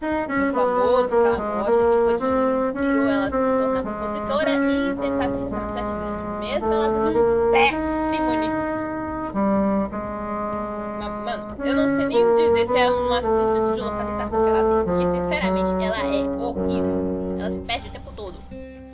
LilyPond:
\new Staff \with { instrumentName = "bassoon" } { \time 4/4 \tempo 4 = 109 dis'8 cis'8 b4 ais8 gis8 ais4 | c'4 cis'4 c'4 gis4 | cis'4 cis4 gis2 | a4 ais4 dis'2~ |
dis'4 g4 gis2~ | gis4 cis'4 ais4 b4 | a4 gis4 a4 f4 | fis4 cis4 fis,2 | }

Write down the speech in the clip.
É o famoso que ela gosta e foi quem inspirou ela a se tornar compositora e tentar se arriscar na cidade grande. Mesmo ela dando um péssimo. Mano, eu não sei nem dizer se é uma, um senso de localização que ela tem. Porque, sinceramente, ela é horrível. Ela se perde o tempo todo.